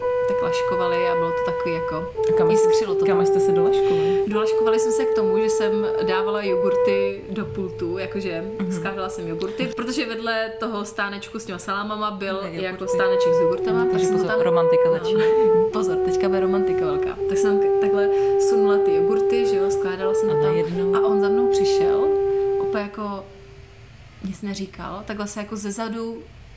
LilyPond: \new Staff \with { instrumentName = "horn" } { \time 4/4 \tempo 4 = 84 b'2. a'4 | g'2 a'2~ | a'4 b'4 a'2~ | a'1~ |
a'2 b'4 fis'4 | b'4 a'4 fis'2 | g'1 | a'4 g'2. | }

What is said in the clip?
tak laškovali a bylo to takový jako A kam jste- jiskřilo to Kam tam. jste se dolaškovali? Dolaškovali jsme se k tomu, že jsem dávala jogurty do pultu, jakože Mhm. mm-hmm. sklářela jsem jogurty, protože vedle toho stánečku s těma salámama byl jogurty. jako stáneček s jogurtama. Takže jsem to pozor, romantika začíná. No, pozor, teďka bude romantika velká. Tak jsem takhle sunula ty jogurty, že jo, skládala jsem A to tam. najednou- A on za mnou přišel, opět jako nic neříkal, takhle se jako zezadu